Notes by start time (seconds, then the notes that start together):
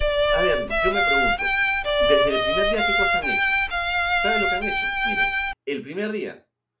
0.00 D5
0.70 E5
0.93 F5
1.37 G5
1.84 D5
2.30 D#5
2.77 F5
3.22 G5
3.70 F5
4.61 G5